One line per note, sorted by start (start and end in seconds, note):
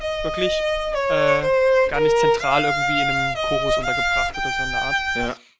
0.00 0.94 D#5
0.94 1.41 C#5
1.41 1.89 C5
1.94 2.39 A#4
2.39 3.35 F5
3.35 3.82 D#5
3.82 4.30 F5
4.33 5.29 G5